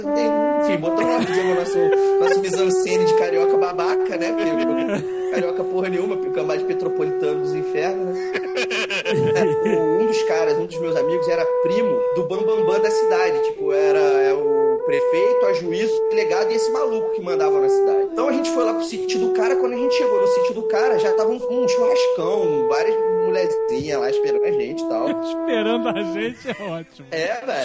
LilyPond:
\new Staff \with { instrumentName = "horn" } { \time 4/4 \tempo 4 = 73 d'4 e'8 fis'8 g'4 fis'8 a'8 | g'8 fis'8 e'4 fis'2~ | fis'2. a'4~ | a'4 b'2 a'4~ |
a'8 g'4 a'8 b'4 a'4~ | a'4 g'4 e'4 fis'4 | b'4 a'4 b'4 a'4~ | a'4 gis'4 e'2 | }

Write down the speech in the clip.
Enfim, botamos lá, fizemos nosso, nosso mise-en-scène de carioca babaca, né? Porque carioca porra nenhuma, cambá de petropolitano dos infernos, né? É, um dos caras, um dos meus amigos, era primo do Bambambam Bam Bam da cidade. Tipo, era é, o prefeito, a juiz, o delegado e esse maluco que mandava na cidade. Então a gente foi lá pro sítio do cara. Quando a gente chegou no sítio do cara, já tava um, um churrascão, várias mulherzinhas lá esperando a gente e tal. Esperando a gente é ótimo. É, velho.